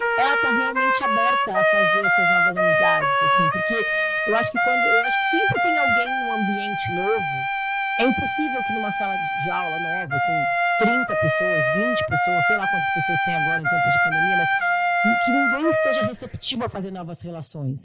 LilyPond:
\new Staff \with { instrumentName = "trumpet" } { \time 4/4 \tempo 4 = 119 ais'4. c''8 cis''4 dis''4 | f''4 dis''4 cis''4 dis''4~ | dis''4 f''4 g''4 f''4 | g''1~ |
g''1 | f''2 dis''2 | f''4 g''2 f''4 | g''4 f''2 dis''4 | }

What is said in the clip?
ela tá realmente aberta a fazer essas novas amizades, assim, porque eu acho que quando. Eu acho que sempre tem alguém num ambiente novo. É impossível que numa sala de aula nova, com 30 pessoas, 20 pessoas, sei lá quantas pessoas tem agora em tempos de pandemia, mas que ninguém esteja receptivo a fazer novas relações.